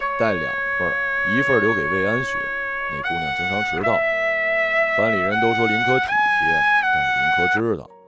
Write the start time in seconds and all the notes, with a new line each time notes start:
0.00 C#5
3.03 F#5
3.83 E5
5.31 F#5
6.08 G#5
6.82 F#5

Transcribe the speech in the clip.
带两份一份留给魏安雪。那姑娘经常迟到，班里人都说林可体贴，但是林可知道，